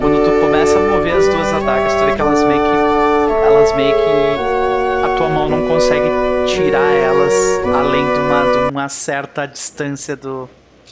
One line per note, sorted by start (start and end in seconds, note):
0.00 1.08 D4
0.00 1.09 F#4
0.00 1.09 A4
0.00 1.62 D5
1.09 2.20 G3
1.09 2.17 G4
1.09 1.60 B4
1.60 2.15 C#5
1.60 2.17 E5
2.17 3.29 D4
2.17 3.79 A4
2.17 3.28 D5
2.17 3.27 F#5
3.27 4.37 A3
3.27 5.47 C#5
3.27 4.36 E5
3.79 4.34 G#4
4.35 5.46 A#3
4.35 8.70 F#4
4.35 5.45 F#5
5.47 6.52 B3
5.47 6.55 B4
5.47 6.56 D5
6.52 7.62 F#3
6.52 7.63 A#4
6.52 7.64 C#5
7.63 8.70 B3
7.63 8.70 B4
7.63 8.70 D5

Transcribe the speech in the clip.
Quando tu começa a mover as duas adagas, tu vê que elas meio que. Elas meio que. A tua mão não consegue tirar elas além de uma, de uma certa distância do.